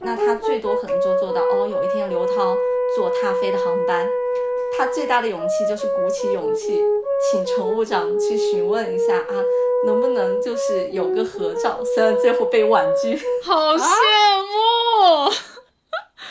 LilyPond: \new Staff \with { instrumentName = "horn" } { \time 4/4 \tempo 4 = 143 fis'8 gis'8 a'8 b'8 cis''4 b'4 | cis''4 b'2.~ | b'1~ | b'8. dis''4 cis''4 b'8 a'8 gis'16~ |
gis'8. cis''4 b'8 a'8 gis'4~ gis'16~ | gis'4 ais'4 b'2~ | b'4 cis''4 fis'4 gis'8 ais'8 | b'2 cis''4. b'8 | }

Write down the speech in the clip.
那他最多可能就做到哦，有一天刘涛坐他飞的航班，他最大的勇气就是鼓起勇气，请乘务长去询问一下啊，能不能就是有个合照？虽然最后被婉拒。好羡慕。